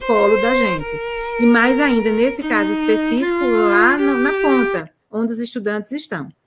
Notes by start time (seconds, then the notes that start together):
0.00 C5
0.78 A#4
2.41 D#4
3.20 F4
3.98 G4